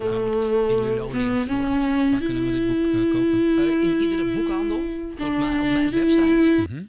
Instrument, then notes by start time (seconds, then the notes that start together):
viola
0.00 A3
1.13 B3
1.48 C#4
2.20 E4
5.19 D4
5.92 E4